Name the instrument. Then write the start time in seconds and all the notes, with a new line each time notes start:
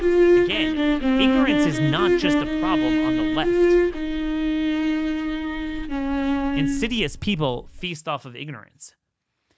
viola
0.00 F4
0.52 D#4
0.75 D4
1.01 C4
1.47 D4
1.72 D#4
1.96 F4
2.21 D4
2.44 D#4
3.42 F4
3.94 D#4
5.88 C#4